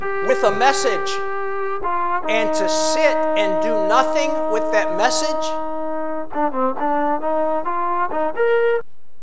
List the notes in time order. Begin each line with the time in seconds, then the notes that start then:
0.00 G4
1.83 F4
2.22 D#4
6.33 D4
6.52 C4
6.79 D4
7.20 D#4
7.64 F4
8.11 D#4
8.35 A#4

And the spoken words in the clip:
with a message. And to sit and do nothing with that message,